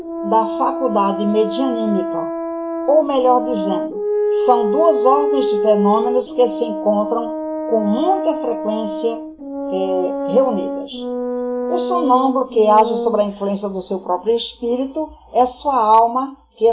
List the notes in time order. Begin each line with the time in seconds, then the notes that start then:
0.00 E4
3.13 D#4
3.90 G#4
6.26 D#4
9.39 C#4
10.91 B3
12.49 A#3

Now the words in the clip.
da faculdade medianímica, ou melhor dizendo, são duas ordens de fenômenos que se encontram com muita frequência é, reunidas. O sonâmbulo que age sobre a influência do seu próprio espírito é sua alma que